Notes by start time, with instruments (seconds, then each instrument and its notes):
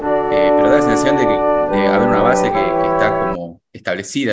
0.00 bassoon D3, trombone D4, flute F#4 D5
1.67 bassoon G3, flute G4 B4
2.09 bassoon F#3
2.52 bassoon E3, trombone E4, flute C#5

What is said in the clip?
eh, pero da la sensación de, que, de haber una base que, está como establecida